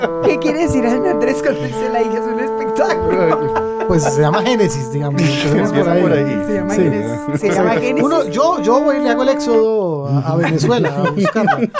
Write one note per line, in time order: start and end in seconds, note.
0.00 0.57 E3
0.58 1.69 D3
1.69 5.09 A3
5.11 7.38 D4
7.38 8.51 D3
8.51 9.64 D4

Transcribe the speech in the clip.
¿Qué quiere decir Jaime Andrés cuando dice la hija es un espectáculo? Pues se llama Génesis, digamos. Empecemos por Empieza ahí. por ahí. Se llama Sí. Génesis. Se llama Génesis. Uno, yo, yo voy y le hago el éxodo a, a Venezuela a buscarla.